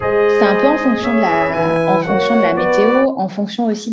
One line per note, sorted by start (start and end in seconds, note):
0.00 1.01 G#3
0.00 1.52 G#4
0.00 1.01 C5
0.00 1.03 D#5
1.01 1.52 C#4
1.01 1.52 C#5
1.01 1.53 E5
1.53 2.06 E3
1.53 2.05 E4
1.53 2.04 B4
1.53 2.02 G#5
2.02 2.55 A#3
2.02 3.06 F#4
2.02 2.55 C#5
2.02 2.53 F#5
2.55 3.06 B3
2.55 3.06 B4
2.55 3.06 D5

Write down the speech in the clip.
C'est un peu en fonction, de la, en fonction de la météo, en fonction aussi